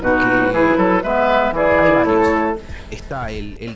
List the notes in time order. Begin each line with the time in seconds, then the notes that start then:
0.00 B2 D#4 F#4 B4
0.51 E3 E4 G#4
0.77 F#3 A4
1.03 G#3 B3 B4 E5
1.51 E3 E4 G#4 D5
2.04 A3 A4 C#5